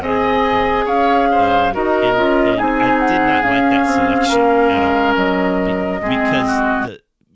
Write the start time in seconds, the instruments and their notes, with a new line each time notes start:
0.00 bassoon C4, clarinet G#4, oboe D#5, flute G#5
0.85 bassoon C#4, oboe C#5, flute F5
1.30 oboe C5
1.72 bassoon D#4, clarinet F#4, oboe A#4, flute D#5
2.15 bassoon C#4, clarinet F4
2.55 bassoon C4, clarinet D#4, oboe G#4, flute G#5
2.99 flute F#5
3.42 bassoon C#4, clarinet C#4, flute F5
3.86 bassoon C4
4.28 bassoon A#3, oboe A#4
4.71 bassoon G#3
5.16 bassoon F#3, flute D#5
6.01 bassoon G#3, clarinet C4, oboe G#4
6.46 oboe F#4